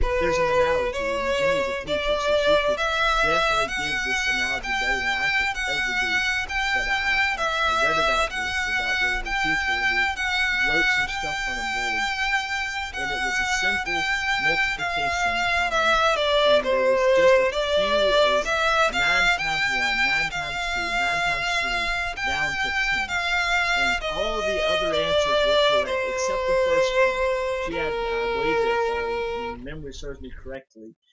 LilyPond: \new Staff \with { instrumentName = "violin" } { \time 4/4 \tempo 4 = 65 b'4 cis''4 d''4 e''4 | fis''4 g''4 fis''4 g''4 | e''4 fis''4 g''4 fis''4 | g''2 fis''4 g''4 |
f''4 e''8 d''8 c''4 d''4 | e''8 f''8 g''4 f''2 | g''4 f''4 dis''4 d''4 | c''2 ais'2 | }